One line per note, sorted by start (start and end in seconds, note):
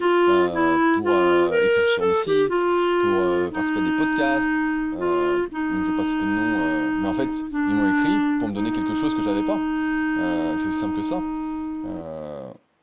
0.00 0.50 F4
0.52 1.02 E4
1.02 1.49 F4
1.49 1.99 A#4
1.99 2.24 A4
2.26 2.49 G4
2.49 3.49 F4
3.51 4.97 D#4
4.97 5.47 F4
5.51 7.50 D#4
7.50 8.50 D4
8.53 12.01 D#4